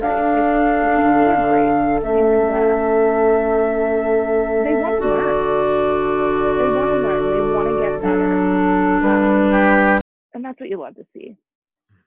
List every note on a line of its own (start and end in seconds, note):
0.00 1.01 D4
0.00 2.00 D4
0.00 9.50 A4
0.00 2.00 F5
1.03 2.01 D3
2.00 4.99 A3
2.00 4.98 C#4
2.00 5.02 E5
4.98 7.99 D3
4.98 7.98 F#4
4.98 8.00 D5
8.00 9.01 F#3
8.00 10.01 D4
8.00 9.00 A4
9.01 10.01 G3
9.01 10.01 B4
9.50 10.00 G4